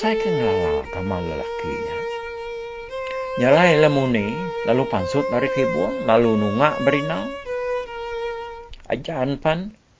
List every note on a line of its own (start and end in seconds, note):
0.00 0.83 A4
0.84 2.89 A#4
2.89 4.13 C5
4.16 4.97 A#4
4.97 6.21 C5
6.21 7.45 C#5
7.45 7.85 B4
7.85 8.68 A#4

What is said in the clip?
saya kan lala gamal lelakinya. Nyalai lemu ni, lalu pansut dari kibuang, lalu nunga berinau. Ajaran pan,